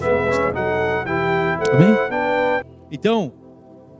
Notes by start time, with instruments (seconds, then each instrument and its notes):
0.00 tuba G#3, trombone B3, horn B4, trumpet E5
0.29 trombone C#4
0.53 tuba F#3, trombone D#4, horn A4, trumpet F#5
1.04 tuba E3, trombone E4, horn G4, trumpet G5
1.58 tuba A3, horn C5, trumpet F#5
2.09 tuba B3, trombone D4, horn B4, trumpet G5